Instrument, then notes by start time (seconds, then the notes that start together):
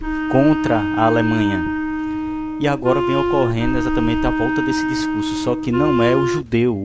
clarinet
0.01 D#4
2.82 F4
3.56 D#4
5.69 F4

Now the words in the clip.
contra a Alemanha. E agora vem ocorrendo exatamente a volta desse discurso, só que não é o judeu